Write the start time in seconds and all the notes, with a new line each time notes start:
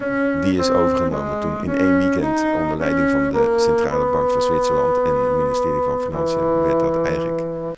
0.00 C#4
0.57 C4
1.10 G#3
1.66 C#4
2.21 D#4
2.79 C#4
3.33 A#3
3.88 B3
6.12 E3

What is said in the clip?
Die is overgenomen toen in één weekend onder leiding van de Centrale Bank van Zwitserland en het ministerie van Financiën werd dat eigenlijk